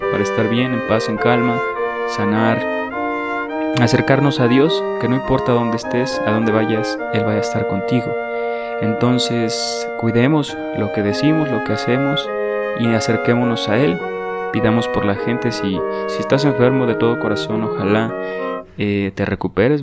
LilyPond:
<<
  \new Staff \with { instrumentName = "trumpet" } { \time 4/4 \tempo 4 = 103 d''4 dis''4 f''4 d''4 | dis''4 f''4 g''4. gis''8 | ais''2 gis''4 g''4 | f''1~ |
f''2 g''4 gis''4 | f''4 dis''4 f''4 fis''4~ | fis''4 dis''4 b'4 cis''4 | b'4 ais'4 gis'4 dis''4 | }
  \new Staff \with { instrumentName = "horn" } { \time 4/4 b'4 c''2 ais'4~ | ais'8 a'8 ais'2. | dis''4. d''8 c''4 ais'8 c''8 | d''1~ |
d''2 dis''2 | cis''4 c''4 cis''2 | ais'4 b'4 dis'4 ais'4 | gis'4. g'8 gis'4 ais'4 | }
  \new Staff \with { instrumentName = "trombone" } { \time 4/4 g'2 f'2 | dis'4 f'4 dis'4. f'8 | g'4 f'4 dis'8 f'8 g'8 gis'8 | ais'1~ |
ais'2. gis'4~ | gis'2. cis'4 | fis'2 gis'4 dis'4~ | dis'2~ dis'8 cis'4 c'8 | }
  \new Staff \with { instrumentName = "tuba" } { \time 4/4 g4 c'8 ais8 a4 ais4 | c'4 d'4 dis'2 | g4 gis8 ais8 c'8 d'8 dis'4 | ais1~ |
ais2 dis'8 cis'8 c'4 | cis'4 gis4 cis'8 b8 ais8 gis8 | fis4 b4 ais8 gis8 g4 | gis4 dis4 f4 fis4 | }
>>